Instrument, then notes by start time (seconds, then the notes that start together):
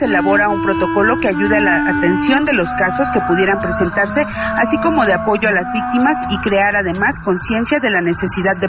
clarinet
0.00 D4
0.45 E4
1.29 D4
2.61 B3
3.48 A3
3.88 G#3
4.33 A3
5.41 F#3
5.59 B3